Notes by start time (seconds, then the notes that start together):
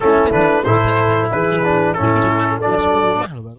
0.00 A3 C#4 E4 A4
0.31 D4 B4
0.64 A2 E4 A4 C5
1.31 E3 G#4 B4
1.63 D4
1.93 A2 C#4 E4 A4
2.57 D4 A4 D5
2.65 F#3